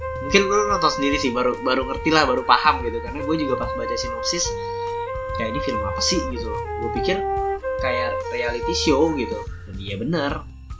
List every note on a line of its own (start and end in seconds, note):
0.00 1.25 C5
1.25 3.14 A#4
3.18 4.43 C5
4.43 5.06 A#4
5.06 6.32 C5
6.33 6.64 A#4
6.64 6.95 G#4
6.95 7.58 G4
7.62 8.23 C5
8.23 9.49 A#4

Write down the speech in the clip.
mungkin lu nonton sendiri sih baru baru ngerti lah baru paham gitu. Karena gue juga pas baca sinopsis kayak ini film apa sih gitu loh. Gue pikir kayak reality show gitu. Dan iya bener